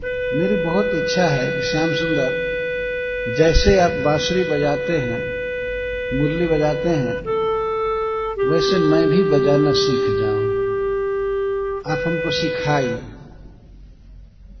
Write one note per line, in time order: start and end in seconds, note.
0.02 7.23 B4
7.24 8.36 A4
8.36 11.82 G4
11.85 12.99 B4